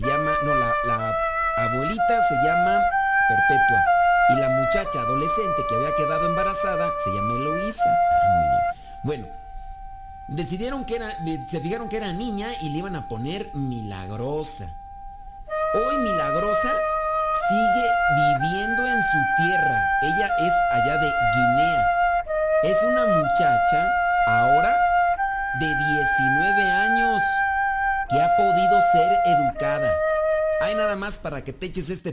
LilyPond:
\new Staff \with { instrumentName = "flute" } { \time 4/4 \tempo 4 = 62 d''4 e''4 f''4 g''4 | f''8 e''8 d''2. | f''4 g''2.~ | g''1 |
dis''2 f''4 g''4~ | g''4 f''2 dis''4 | f''2 g''2~ | g''4 f''4. dis''4. | }